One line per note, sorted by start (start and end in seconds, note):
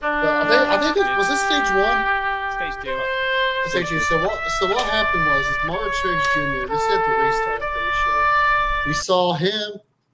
0.01 0.97 D4
0.97 2.86 G4
2.86 3.81 C5
3.81 4.28 D5
4.28 4.75 E5
4.75 5.71 D5
5.71 6.67 C#5
6.68 7.60 A4
7.60 9.03 D5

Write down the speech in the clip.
But I think I think this, was this stage one. Stage two. Uh, Stage Stage two. two. So what? So what happened was is Martin Truex Jr. This is at the restart. I'm pretty sure. We saw him.